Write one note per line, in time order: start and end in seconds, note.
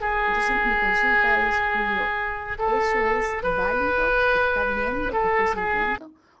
0.00 2.57 G#4
2.58 3.42 A4
3.42 5.12 B4
5.12 5.55 A4
5.56 5.98 G#4